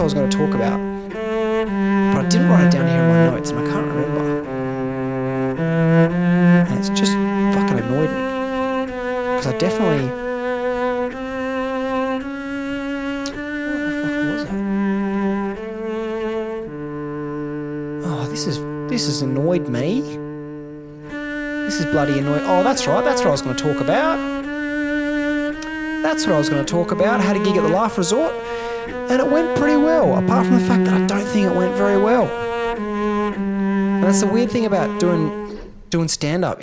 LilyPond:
\new Staff \with { instrumentName = "cello" } { \time 4/4 \tempo 4 = 54 g4 a8 g8 f8 e8 d4 | c4 e8 f8 g4 c'4 | b8 a8 b4 c'4 cis'4 | d'4 g4 a4 d4~ |
d2. d'4 | cis'8 b8 cis'4 d'4 dis'4 | gis4 ais4 b4 fis4 | b4 ais8 gis8 g4 gis4 | }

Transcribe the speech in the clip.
I was going to talk about, but I didn't write it down here in my notes, and I can't remember. And it's just fucking annoyed me because I definitely. What the fuck was it? Oh, this is this has annoyed me. This is bloody annoying. Oh, that's right. That's what I was going to talk about. That's what I was going to talk about. Had a gig at the Laugh Resort, and it went pretty well. Apart from the fact that I don't think it went very well. And that's the weird thing about doing doing stand up